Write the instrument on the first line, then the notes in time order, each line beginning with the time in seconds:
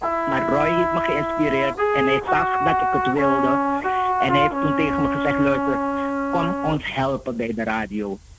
trombone
0.02 E4
1.77 G#4
2.27 F#4
3.16 C#4
3.83 F#4
4.28 F4
4.51 C#4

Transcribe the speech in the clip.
Maar Roy heeft me geïnspireerd en hij zag dat ik het wilde. En hij heeft toen tegen me gezegd, luister, kom ons helpen bij de radio.